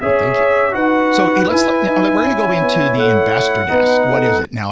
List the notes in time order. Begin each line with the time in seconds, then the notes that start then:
0.00 C#4 G#4 C#5 E5
0.71 D#4 F#4 B4 F#5
1.48 E4 G#5
1.85 D#4
2.23 C#4 C#5
2.60 B3
2.95 A3 F#5
3.68 B3 D#4 B4
4.08 A4